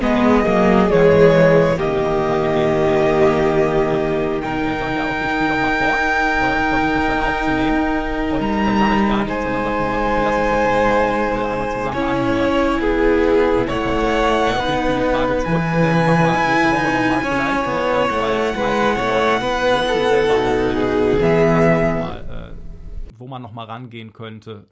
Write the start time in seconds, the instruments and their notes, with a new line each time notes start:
0.00 cello G#3, viola B3, violin G#4 D#5
0.44 cello F#3, viola A#3
0.88 cello E3, viola G#3, violin C#5
1.77 cello D#3, viola A#3, violin G4 D#5
4.40 viola D#4, violin A#4 G5
5.29 cello D#4
8.39 cello G3, violin A#5
9.26 cello G#3, violin C5 G#5
11.93 cello C#4, viola E4, violin C#5
12.79 cello B3, violin G#4
13.67 cello A3, violin C#5 F#5
14.55 cello B3, viola D#4, violin B4
15.44 cello E3, viola E4, violin G#5
16.34 cello E4
16.74 cello D#4
17.22 cello C#4, violin C#5
17.64 cello B3
18.09 cello A3, violin F#5
18.55 cello G#3, violin B4
18.95 cello A3, violin C#5
19.41 cello B3, violin B4
19.87 violin A4
20.30 cello B2, viola D#4
20.74 violin G#4
21.18 cello E3, viola B3, violin E5